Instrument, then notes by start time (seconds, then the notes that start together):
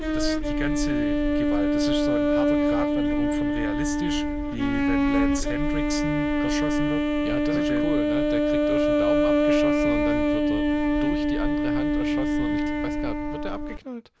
viola
0.00 D#4
0.41 D4
4.57 C#4
5.43 D4